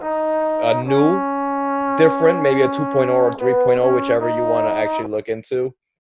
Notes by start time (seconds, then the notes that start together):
0.00 D#4
0.85 C#4
3.38 B3
3.81 C#4
4.19 D#4